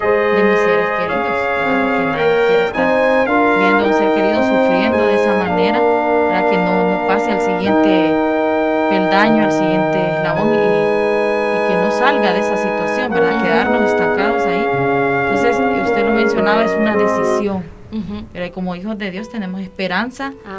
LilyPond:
<<
  \new Staff \with { instrumentName = "trumpet" } { \time 4/4 \tempo 4 = 110 dis''2 f''2 | g''4 gis''4 f''4 g''4~ | g''4 gis''4 f''2~ | f''2 g''2~ |
g''2. gis''4~ | gis''1 | fis''2 f''2~ | f''2 dis''2 | }
  \new Staff \with { instrumentName = "horn" } { \time 4/4 c''2 cis''2~ | cis''4 c''4 ais'2 | c''2 ais'2~ | ais'1~ |
ais'2. b'4~ | b'1 | ais'4 gis'2.~ | gis'4 ais'2 gis'8 fis'8 | }
  \new Staff \with { instrumentName = "trombone" } { \time 4/4 gis'1 | ais'4 dis'4 f'4 dis'4~ | dis'2 d'2~ | d'2 dis'2~ |
dis'1~ | dis'1 | cis'4 dis'4 cis'2~ | cis'2. c'4 | }
  \new Staff \with { instrumentName = "tuba" } { \time 4/4 gis2 cis'4 c'4 | ais4 c'4 d'4 dis'4 | c'4 gis4 ais2~ | ais2 dis'2~ |
dis'4 dis2 gis4~ | gis1 | ais4 b4 cis'4 cis4 | cis'8 c'8 ais8 gis8 fis4 gis4 | }
>>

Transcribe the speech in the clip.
de mis seres queridos, ¿verdad? Porque nadie quiere estar viendo a un ser querido sufriendo de esa manera, para que no, no pase al siguiente peldaño, al siguiente eslabón y, que no salga de esa situación, ¿verdad? Quedarnos estancados ahí. Entonces, usted lo mencionaba, es una decisión. Pero como hijos de Dios tenemos esperanza,